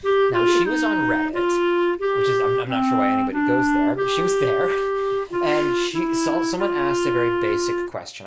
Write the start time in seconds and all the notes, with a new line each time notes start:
0.03 G4
0.32 F4
0.65 D#4
1.32 F4
1.98 G4
2.66 C4
3.31 D4
3.95 G4
5.30 F4
5.91 E4
6.56 F4